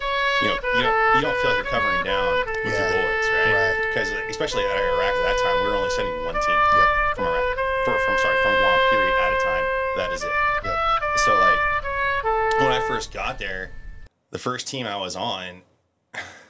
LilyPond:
\new Staff \with { instrumentName = "oboe" } { \time 4/4 \tempo 4 = 147 cis''4. b'8 a'4 b'4 | cis''4 b'4 a'2~ | a'2. b'4~ | b'2.~ b'8 d''8~ |
d''4. b'4 c''4.~ | c''1~ | c''4 d''4 e''4 d''4~ | d''4 cis''4 a'2 | }